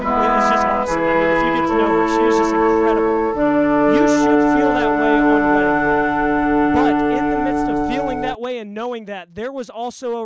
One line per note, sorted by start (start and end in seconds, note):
0.00 0.86 G#3
0.00 0.87 B3
0.00 0.86 E4
0.00 1.67 B4
0.86 1.70 E3
0.86 3.34 E4
0.86 1.67 G#4
1.67 3.33 A3
1.67 8.34 A4
1.67 3.35 C#5
3.33 8.33 D3
3.33 8.34 D4
3.33 4.18 D5
4.19 8.35 F#5